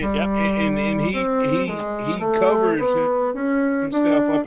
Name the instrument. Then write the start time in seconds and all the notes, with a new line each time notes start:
bassoon
0.02 G3
1.12 C4
1.66 G#3
2.19 A3
2.79 B3
3.34 C#4
3.91 D4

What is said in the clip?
And, yep. and and and he he he covers himself up